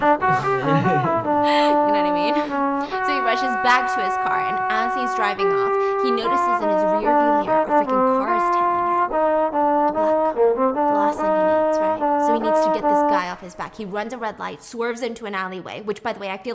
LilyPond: \new Staff \with { instrumentName = "trombone" } { \time 4/4 \tempo 4 = 145 d'8 fis'8 g'8 cis'8 fis'8 e'8 d'4~ | d'2 cis'4 fis'4~ | fis'1~ | fis'4 g'2 f'4 |
dis'4 d'4 dis'8 d'8 c'4 | f'2 dis'4 d'4 | dis'4 ais8 c'8 d'4 dis'4~ | dis'4 d'4 dis'4 d'4 | }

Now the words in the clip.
you know what I mean? So he rushes back to his car, and as he's driving off, he notices in his rear view mirror a freaking car is tailing him. A black car. The last thing he needs, right? So he needs to get this guy off his back. He runs a red light, swerves into an alleyway, which, by the way, I feel